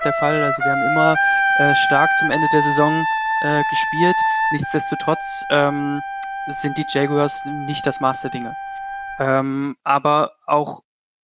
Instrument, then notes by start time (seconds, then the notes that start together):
trumpet
0.00 E5
0.60 F5
1.14 G5
2.30 A5
4.61 G5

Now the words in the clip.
der Fall. Also wir haben immer äh, stark zum Ende der Saison äh, gespielt. Nichtsdestotrotz ähm, sind die Jaguars nicht das Maß der Dinge. Ähm, aber auch